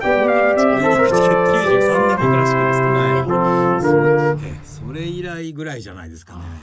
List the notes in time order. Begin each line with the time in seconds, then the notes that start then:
0.00 B3 G4 D5 G5
0.27 F5
0.55 C4 E5
0.79 A4 C5
0.97 A#4
1.10 F3 A4 D5
1.63 G3 G4 B4
1.92 F4
2.17 C3 E4 G4 C5
3.25 F3 C4 F4 A4
3.80 D3 A#3 A#4